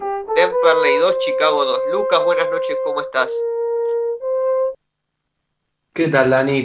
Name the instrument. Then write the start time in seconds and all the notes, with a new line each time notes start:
horn
0.00 G4
0.27 A4
0.51 B4
1.05 C5
3.17 A#4
4.20 C5